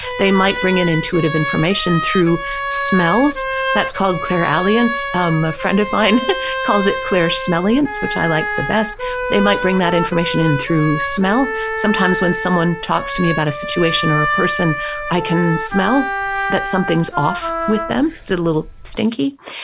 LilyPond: \new Staff \with { instrumentName = "oboe" } { \time 4/4 \tempo 4 = 107 b'2 cis''4 dis''4 | cis''2 c''4 cis''4~ | cis''2 c''2~ | c''2 gis'2 |
b'4. a'8 b'4 cis''4 | a'2. cis''4 | d''2. a'4 | g'2~ g'8 f'8 e'4 | }